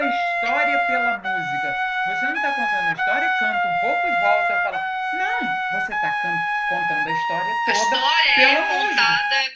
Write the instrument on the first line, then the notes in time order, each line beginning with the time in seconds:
trumpet
0.00 F5
1.24 F#5
2.34 G#5
2.97 F#5
3.52 F5
4.72 F#5
5.90 G#5
7.07 A#5
8.26 G#5